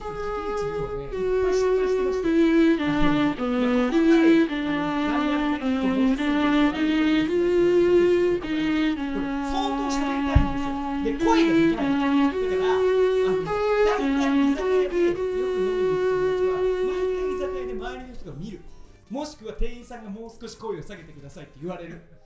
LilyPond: \new Staff \with { instrumentName = "viola" } { \time 4/4 \tempo 4 = 107 gis'2 fis'2 | e'4 d'4 b4 e'4 | d'2 c'4 d'4 | dis'4 f'2 dis'4 |
cis'1 | e'4 cis'4 fis'2 | gis'4 cis'4 fis'8 f'8 fis'4~ | fis'1 | }